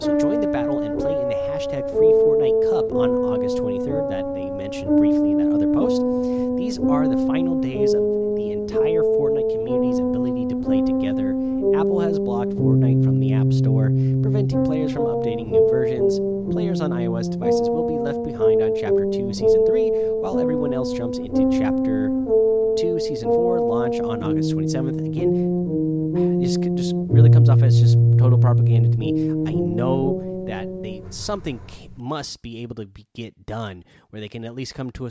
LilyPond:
\new Staff \with { instrumentName = "tuba" } { \time 4/4 \tempo 4 = 62 d'4 cis'4 a4 b4 | cis'4 d'4 b4 c'4 | gis4 a4 b4 c'4 | g4 c2 c'8 ais8 |
a8 g8 f4 ais4 a8 g8 | a4 b4 c'4 a4 | ais4 dis4 f8 dis8 f4 | ais,2 dis8 f8 fis4 | }